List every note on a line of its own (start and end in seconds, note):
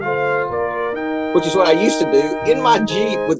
0.00 0.49 A3
0.00 0.93 F4
0.00 0.48 C5
0.00 0.45 F5
0.48 0.92 A#3
0.48 2.87 A#4
0.48 0.95 D5
0.92 2.40 D#4
0.92 3.32 D#4
0.92 2.88 G5
2.41 2.86 D#3
2.87 3.32 G#3
2.87 3.32 C5
2.87 3.32 G#5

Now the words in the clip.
which is what I used to do in my Jeep with